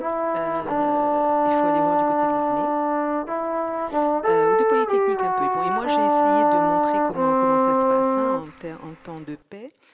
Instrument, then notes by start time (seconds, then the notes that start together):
trombone
0.00 E4
0.68 D4
3.26 E4
3.91 D4
4.23 A4
4.88 G4
5.18 F#4
5.84 D4
7.13 C4